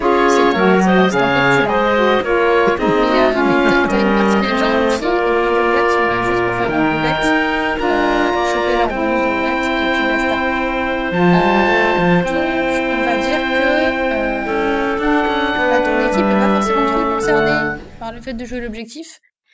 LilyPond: <<
  \new Staff \with { instrumentName = "oboe" } { \time 4/4 \tempo 4 = 108 cis''4. dis''8 f''4 dis''4 | cis''4 dis''4 f''4 dis''4~ | dis''4 d''2. | g''2 ais''2 |
g''1 | a''2 g''2~ | g''2. fis''4~ | fis''4 e''2 fis''4 | }
  \new Staff \with { instrumentName = "clarinet" } { \time 4/4 gis'4 ais'8 c''8 cis''4 c''4 | ais'4 gis'8 fis'8 f'4 ais'4 | c''4 ais'2.~ | ais'2. d''4 |
c''1~ | c''1~ | c''2 a'2 | b'2 a'2 | }
  \new Staff \with { instrumentName = "saxophone" } { \time 4/4 f'4 fis'4 gis'4. fis'8 | f'4 dis'4 cis'2 | c'4 f'2. | dis'2 f'2 |
e'1 | f'2 e'2~ | e'2. d'4~ | d'2 cis'4 a4 | }
  \new Staff \with { instrumentName = "cello" } { \time 4/4 cis'4 fis4 cis4 gis4 | ais4 c'4 cis'4 g4 | a4 ais2 ais,4 | dis4 dis'4 d'4 ais4 |
c'1 | f8 g8 a8 f8 c'2~ | c'2 cis'4 d'8 cis'8 | b8 a8 g4 a4 d4 | }
>>